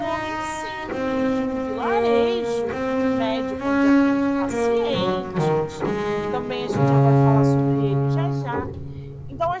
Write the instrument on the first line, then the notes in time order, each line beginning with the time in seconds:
double bass
0.00 D#4
0.91 C4
1.80 A#3
2.72 C4
3.59 C#4
4.49 A#3
4.94 F#3
5.37 D#3
5.85 G#3
6.75 C#3